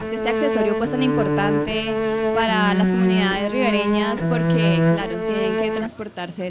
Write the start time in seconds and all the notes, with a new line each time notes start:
0.00 A3
0.84 D3
1.68 A3
2.47 F#3
3.33 G#3
4.20 E3
5.00 A3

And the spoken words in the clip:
de este accesorio pues tan importante para las comunidades ribereñas porque claro, tienen que transportarse